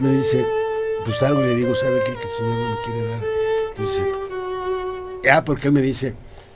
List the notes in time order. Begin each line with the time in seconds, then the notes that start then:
0.00 A4
1.07 D5
1.62 C5
2.15 A#4
3.19 A4
3.76 G4
4.29 F#4